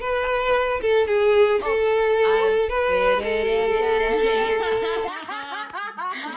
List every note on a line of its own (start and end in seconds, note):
0.00 0.80 B4
0.81 1.07 A4
1.07 1.60 G#4
1.64 2.69 A4
2.69 3.22 B4
3.23 5.08 A4